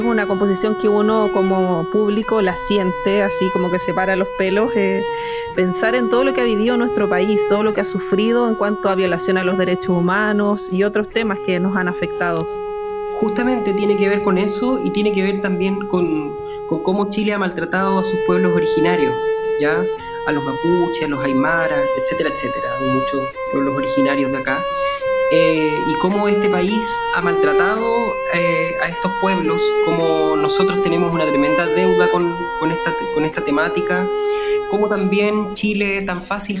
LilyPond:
\new Staff \with { instrumentName = "violin" } { \time 4/4 \tempo 4 = 54 fis'2 b'2 | ais'4 fis'4 gis'4 fis'4~ | fis'2 gis'2~ | gis'1 |
a'2 ais'4 c''4 | cis''4 c''4 cis''8 c''8 ais'8 gis'8 | ais'8 g'8 c''4 ais'8 gis'8 g'4 | c''8 a'8 ais'4 gis'2 | }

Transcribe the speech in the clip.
una composición que uno como público la siente, así como que se para los pelos. eh, pensar en todo lo que ha vivido nuestro país, todo lo que ha sufrido en cuanto a violación a los derechos humanos y otros temas que nos han afectado. Justamente tiene que ver con eso y tiene que ver también con, cómo Chile ha maltratado a sus pueblos originarios, ¿ya? A los mapuches, a los aymaras, etcétera, etcétera. Muchos pueblos originarios de acá. Eh, y cómo este país ha maltratado eh, a estos pueblos, cómo nosotros tenemos una tremenda deuda con, con esta, con esta temática, cómo también Chile tan fácil